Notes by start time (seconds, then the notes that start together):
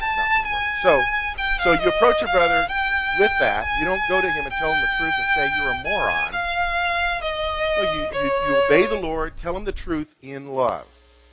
0.00 A5
0.44 G#5
1.37 G5
1.59 F5
1.79 D#5
2.26 F5
2.68 G5
3.60 G#5
4.50 G5
5.84 G#5
6.32 F5
7.21 D#5
8.12 C#5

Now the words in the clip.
It's not going to work. So, so you approach your brother with that. You don't go to him and tell him the truth and say you're a moron. No, you, you, you obey the Lord, tell him the truth in love.